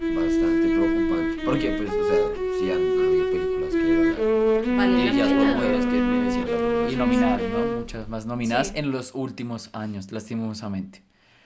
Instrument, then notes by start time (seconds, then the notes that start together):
viola
0.00 E4
1.37 D#4
1.87 G#4
2.35 F#4
3.71 E4
4.17 A3
4.64 B3
5.10 C#4
5.55 B3
6.46 A#3
6.94 B3
7.38 A#3